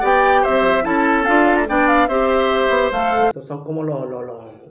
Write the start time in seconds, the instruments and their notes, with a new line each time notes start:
0.00 bassoon B3, clarinet G4, oboe D5, flute G5
0.42 bassoon C4, oboe C5, flute E5
0.82 bassoon C#4, clarinet E4, oboe A4, flute A5
1.25 bassoon D4, clarinet F4, flute F5
1.55 flute A#5
1.66 bassoon B3, clarinet D4, oboe D5, flute G5
1.87 flute F5
2.08 bassoon C4, clarinet G4, oboe C5, flute E5
2.69 bassoon B3
2.91 bassoon A3, clarinet A4, flute F5